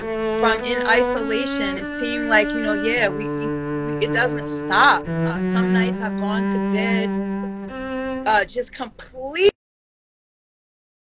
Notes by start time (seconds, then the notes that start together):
0.00 A3
0.59 B3
1.18 C#4
1.79 D4
2.96 D3
5.05 E3
5.34 F#3
5.92 G3
7.68 C4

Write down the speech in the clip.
from in isolation. It seemed like, you know, yeah, we, we it doesn't stop. Uh, some nights I've gone to bed uh, just completely